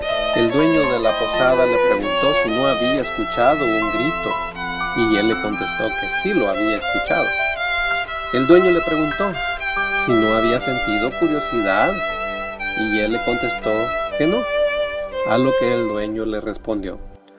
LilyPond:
\new Staff \with { instrumentName = "violin" } { \time 4/4 \tempo 4 = 119 dis''4 cis''4 dis''4 b'4 | cis''4 dis''4 e''2~ | e''4 fis''2 g''4~ | g''4 e''8 f''8 g''4 f''4 |
e''2~ e''8 f''8 g''4 | e''4 f''4 e''2~ | e''4 g''4 f''4 e''4 | d''2 c''2 | }